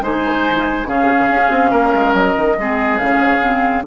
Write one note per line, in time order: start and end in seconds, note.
0.00 0.85 G#3
0.00 0.86 D#4
0.00 0.87 C5
0.00 0.88 G#5
0.86 1.30 C#3
0.86 2.56 C#4
0.86 1.70 G#4
0.86 2.14 F5
1.30 1.50 C#4
1.50 1.71 C4
1.70 1.93 A#3
1.70 2.55 A#4
1.94 2.13 G#3
2.13 2.34 F#3
2.13 2.98 D#5
2.37 2.57 D#3
2.57 3.00 G#3
2.57 2.99 C4
2.57 3.84 G#4
2.98 3.84 C#3
2.98 3.41 C#4
2.98 3.83 F5
3.41 3.83 C4